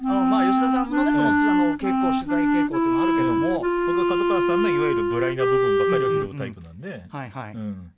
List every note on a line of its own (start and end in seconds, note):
0.00 0.88 C4
0.88 1.77 D4
1.78 2.23 C4
2.24 2.69 D4
2.69 3.58 E4
3.59 5.35 F4
5.35 6.25 G4